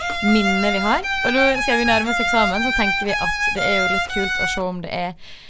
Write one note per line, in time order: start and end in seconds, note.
0.00 1.02 F5
1.03 1.53 G5
1.53 2.04 G#5
2.05 2.53 F5
2.53 3.04 G5
3.08 3.56 G#5
3.56 4.07 F5
4.09 4.59 F#5